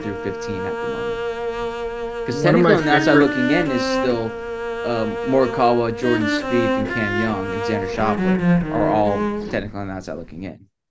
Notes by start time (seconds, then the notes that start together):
0.00 A#3
2.78 D#4
3.24 D4
3.66 C4
4.10 A#3
6.03 D#4
6.21 D4
6.41 C4
6.88 F4
7.29 A#3
8.00 G#3
8.18 F#3
8.39 F3
8.61 D#3
9.04 G#3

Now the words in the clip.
through 15 at the moment. Because technically on the outside looking in is still um, Morikawa, Jordan Spieth, and Cam Young and Xander Schauffele are all technically on the outside looking in.